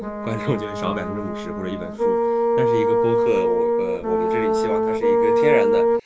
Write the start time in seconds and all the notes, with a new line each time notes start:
0.00 G#3
1.97 A#3
4.01 A3
5.00 A#3